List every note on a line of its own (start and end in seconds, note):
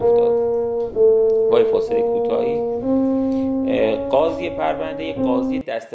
0.00 0.93 A#3
0.94 1.87 A3
1.87 2.81 A#3
2.82 3.75 C4
3.75 5.16 C#4
5.16 5.61 C4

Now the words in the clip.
افتاد. با فاصله کوتاهی. قاضی پرونده قاضی دست